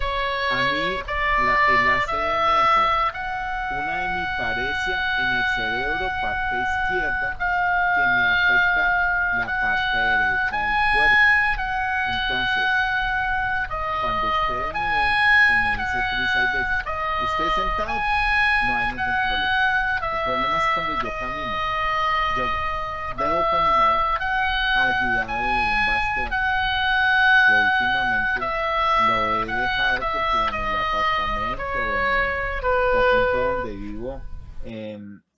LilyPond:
\new Staff \with { instrumentName = "oboe" } { \time 4/4 \tempo 4 = 57 cis''4 d''4 e''4 fis''4~ | fis''2. f''4~ | f''4 fis''4 gis''4 fis''4~ | fis''4 dis''4 gis''4 fis''4 |
dis''4 gis''4 fis''4 e''4 | dis''2 e''4 fis''4 | gis''4 fis''2 e''4 | fis''8 e''8 dis''4 cis''4 b'4 | }